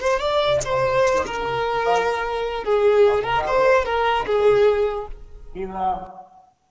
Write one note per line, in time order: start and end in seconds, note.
0.00 0.19 C5
0.19 0.60 D5
0.64 1.25 C5
1.25 2.64 A#4
2.64 3.23 G#4
3.23 3.43 A#4
3.46 3.85 C5
3.85 4.25 A#4
4.26 5.07 G#4